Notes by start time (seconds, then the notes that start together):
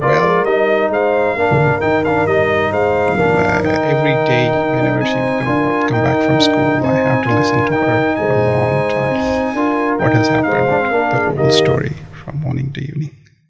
0.00 A#3 F4 A#4 D5
0.22 G#3
0.44 G3 D#4 D#5
0.89 G#3 C5 F5
1.35 A#3 D4 A#4
1.80 D#3 D#4 G5
2.04 D4 F5
2.25 G3 D#4 D#5
2.71 G#3 C5 F5
3.14 A#3 D4 A#4
3.59 D#3 D#4 G5
4.54 D#4
4.78 D4
4.99 C4 C5 G#5
5.44 D4 F4 A#4
5.91 D#4 G5
6.36 D4
6.79 C4 C5 G#5
7.24 D4 F4 A#4
7.70 D#4 G5
8.15 G#3 C5 G#5
9.09 C4
9.53 D4 F4 A#4
9.98 D#4 G5
10.43 G#3 C5 F5
10.69 D4
10.80 C4
10.89 A#3 D4 A#4
11.12 G#4
11.34 D#3 A#3 G4 D#5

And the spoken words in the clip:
well, who mm, uh, every day whenever she will come come back from school, I have to listen to her for a long time. What has happened, the whole story from morning to evening.